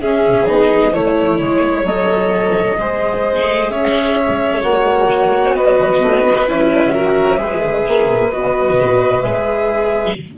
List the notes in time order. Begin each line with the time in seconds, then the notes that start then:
0.00 C#4 G#4 E5
0.46 B3 D#4 D#5
0.92 A3 E4 C#5
1.39 G#3
1.83 F#3 A4 D#5
2.78 G#3 G#4 C5
3.69 C#4 C#5 E5
4.61 A#3 F#4 F#5
5.54 B3 B4 D#5
6.02 A3
6.21 B3
6.47 C#4 E4 E5
6.92 F#4 A#4
7.37 G#3 G#4 B4
7.87 A#3
8.31 B3 F#4 D#5
9.21 G#3 G#4 E5